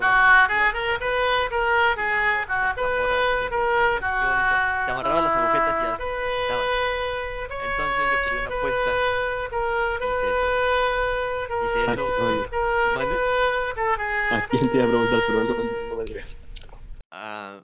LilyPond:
\new Staff \with { instrumentName = "oboe" } { \time 4/4 \tempo 4 = 120 fis'4 gis'8 ais'8 b'4 ais'4 | gis'4 fis'8 b'4. ais'4 | fis'2 e'2 | b'2. cis''4~ |
cis''4 b'2 ais'4 | b'2. ais'4 | b'4 ais'4 b'4. a'8 | gis'4 ais'2. | }